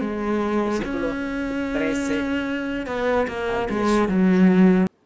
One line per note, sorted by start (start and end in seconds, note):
0.00 0.81 G#3
0.84 2.86 C#4
2.86 3.27 B3
3.28 3.68 A#3
3.69 4.08 G#3
4.08 4.87 F#3